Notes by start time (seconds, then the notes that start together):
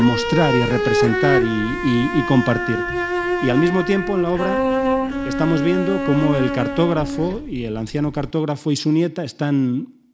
0.00 A#4
0.70 G#4
1.07 F#4
1.41 F4
4.37 C4
5.10 C#4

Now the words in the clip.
mostrar y representar y, compartir. Y al mismo tiempo en la obra estamos viendo cómo el cartógrafo y el anciano cartógrafo y su nieta están